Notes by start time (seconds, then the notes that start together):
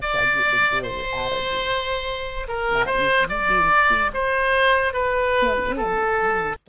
0.01 D5
0.83 C5
2.48 A#4
2.86 C5
3.29 D5
4.13 C5
4.93 B4
5.76 A4